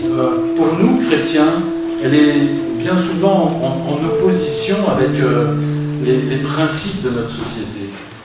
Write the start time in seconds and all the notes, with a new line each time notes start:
0.00 E4
3.12 E3
4.03 A3
4.93 D3